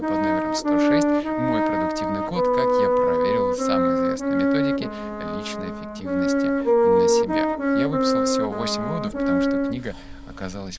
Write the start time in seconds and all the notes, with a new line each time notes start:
0.00 D#4
0.63 D4
1.23 D#4
2.33 B3
3.57 C4
4.18 C#4
4.79 G#3
6.03 C#4
6.64 A#3
7.27 D#4
7.57 C#4
7.91 C4
8.49 G#3
9.12 C#4